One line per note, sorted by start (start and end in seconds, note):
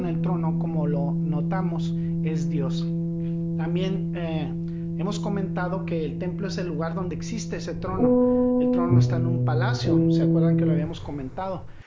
0.00 7.97 E3
7.99 8.90 B3
8.90 9.84 B2
9.86 10.80 E3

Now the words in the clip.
en el trono, como lo notamos, es Dios. También eh, hemos comentado que el templo es el lugar donde existe ese trono. El trono está en un palacio, ¿se acuerdan que lo habíamos comentado?